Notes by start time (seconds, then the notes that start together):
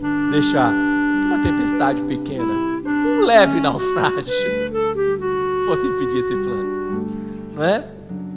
0.00 D4
2.34 E4
2.82 D4
3.31 C#4
3.75 F#4
4.26 B4
4.71 A4
4.95 G4
5.18 F#4